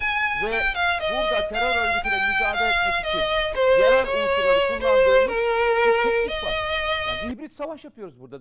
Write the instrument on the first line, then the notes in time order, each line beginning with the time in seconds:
violin
0.00 G#5
0.51 G5
0.74 F5
1.00 D#5
1.54 F5
2.03 G5
2.53 F5
3.03 D#5
3.55 C5
4.04 C#5
4.80 C5
5.27 A#4
6.28 D#5